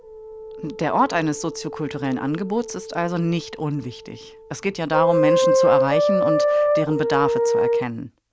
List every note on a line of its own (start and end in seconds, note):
0.00 4.91 A4
4.91 5.87 C5
5.87 6.86 D5
6.87 7.86 A#4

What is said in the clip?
Der Ort eines soziokulturellen Angebots ist also nicht unwichtig. Es geht ja darum, Menschen zu erreichen und deren Bedarfe zu erkennen.